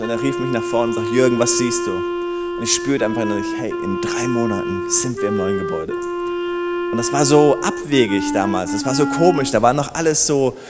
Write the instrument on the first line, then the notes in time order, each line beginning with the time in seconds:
clarinet
0.00 F4
2.94 E4
3.68 F4
5.14 G4
5.87 F4
7.88 D#4
8.06 D4
8.41 E4
8.63 D4
8.80 C#4